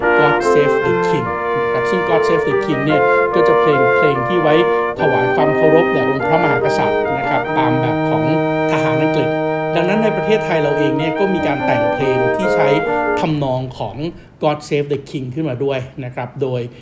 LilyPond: <<
  \new Staff \with { instrumentName = "trumpet" } { \time 4/4 \tempo 4 = 145 ais'4 c''2 d''4~ | d''2~ d''8 dis''8 f''4 | d''4 f''4 d''2 | g''4 dis''2 f''4 |
g''4 f''4 g''2~ | g''1~ | g''2~ g''8 f''8 g''4~ | g''2 f''2 | }
  \new Staff \with { instrumentName = "horn" } { \time 4/4 f'4. g'8 a'4 ais'4~ | ais'2. c''4 | ais'4 c''4 ais'2 | g'2. ais'4~ |
ais'1~ | ais'1~ | ais'1 | d''4 g'4 c''4 ais'8 gis'8 | }
  \new Staff \with { instrumentName = "trombone" } { \time 4/4 d'4 c'4 f'2~ | f'2 g'4 f'4~ | f'1 | d'4 dis'2 d'4 |
dis'4. d'8 dis'2~ | dis'1~ | dis'1 | d'4 dis'2 d'4 | }
  \new Staff \with { instrumentName = "tuba" } { \time 4/4 ais4 a4 f4 ais4~ | ais4 a4 g4 a4 | ais4 a4 ais2 | b4 c'2 ais8 gis8 |
g8 gis8 ais4 dis2~ | dis1~ | dis2 dis'4. d'8 | c'8 b8 c'8 ais8 gis4 ais4 | }
>>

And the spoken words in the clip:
God Save the King นะครับซึ่ง God Save the King เนี่ย ก็จะเพลงเพลงที่ไว้ถวายความเคารพแด่องค์พระมหากษัตริย์นะครับตามแบบของทหารอังกฤษดังนั้นในประเทศไทยเราเองเนี่ยก็มีการแต่งเพลงที่ใช้ทำนองของ God Save the King ขึ้นมาด้วยนะครับ โดย